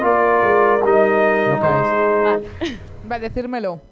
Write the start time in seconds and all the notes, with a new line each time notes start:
0.00 A#3 F4 A#4 D5
0.42 G#3
0.82 G3 D#4 D#5
1.61 G#3 G#4 C5